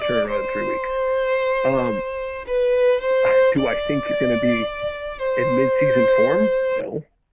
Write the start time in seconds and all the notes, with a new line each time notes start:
0.00 D5
0.27 C5
2.47 B4
3.00 C5
3.57 D5
5.19 C5